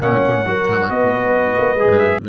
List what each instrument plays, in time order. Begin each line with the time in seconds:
0.00 tuba A#3, trombone C#4, horn C#5, trumpet F#5
0.45 tuba F#3, trombone F#4, horn A#4
0.89 tuba B3, horn B4, trumpet D#5
1.57 tuba A#3
1.74 tuba G#3, trombone G#4
1.98 trumpet E5